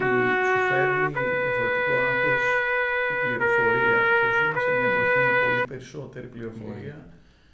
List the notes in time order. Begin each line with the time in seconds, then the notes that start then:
0.00 F#4
1.15 B4
3.40 A#4
4.55 B4